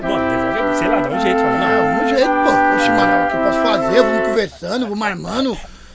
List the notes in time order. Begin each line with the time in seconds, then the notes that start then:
0.00 C4 E4 G4 E5
0.56 B3 D4
1.07 A3 C4 A4 F5
2.20 B3 D4 G4 G5
2.77 F5
3.30 C4 E4 E5
3.80 F#4 A4